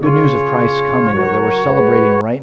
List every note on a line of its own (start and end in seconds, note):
0.00 1.11 C#3
0.00 1.15 F4
0.00 1.12 G#4
0.00 2.21 C#5
1.12 1.67 F#3
1.12 2.21 F#4
1.12 1.67 A#4
1.67 2.21 G#3
1.67 2.21 B4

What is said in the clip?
good news of Christ's coming that, that we're celebrating right